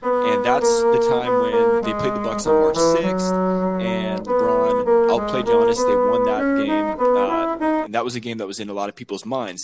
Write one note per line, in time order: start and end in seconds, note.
0.02 0.60 B3
0.60 1.21 A#3
1.24 1.51 B3
1.51 1.81 A#3
1.81 2.42 G#3
2.44 2.73 D#3
2.73 3.02 E3
3.02 4.23 F#3
4.26 4.84 B3
4.84 5.15 A#3
5.15 5.45 G#3
5.45 5.75 A#3
5.75 6.36 B3
6.36 6.66 C#4
6.66 6.96 D#4
6.97 7.26 B3
7.26 7.57 E4
7.60 7.87 D#4